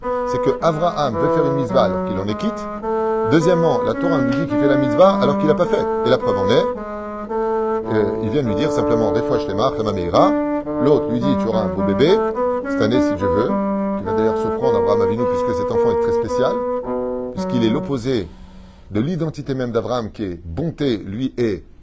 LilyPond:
\new Staff \with { instrumentName = "bassoon" } { \time 4/4 \tempo 4 = 107 b4 gis4 e4 fis4 | gis4 a4 b4 cis'4 | d'4 g4 a4 b4 | gis4 a4 a,4 d4~ |
d2 d'4 d4 | g8 fis8 g8 a8 b8 cis'8 d'8 b8 | g4 a4 ais4 b4 | ais4 b4 b,4 fis4 | }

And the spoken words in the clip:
C'est que Abraham veut faire une mitzvah alors qu'il en est quitte. Deuxièmement, la Torah nous dit qu'il fait la mitzvah alors qu'il n'a pas faite. Et la preuve en est, euh, il vient lui dire simplement Refouach Lemar, Meira. L'autre lui dit Tu auras un beau bébé, cette année si Dieu veut, qui va d'ailleurs surprendre Abraham Avinu puisque cet enfant est très spécial, puisqu'il est l'opposé de l'identité même d'Abraham qui est bonté, lui est